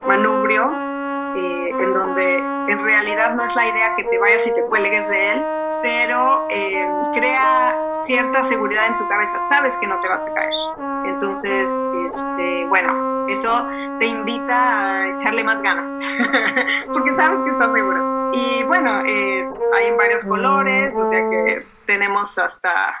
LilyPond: \new Staff \with { instrumentName = "trombone" } { \time 4/4 \tempo 4 = 89 c'4 cis'4. c'8 cis'4~ | cis'8 dis'8 f'4 ais4 dis'4~ | dis'2 d'4 dis'4 | c'4 f'2 dis'4 |
cis'4 c'4 cis'4 c'4 | cis'1~ | cis'4 c'2.~ | c'4 ais4 g4 a4 | }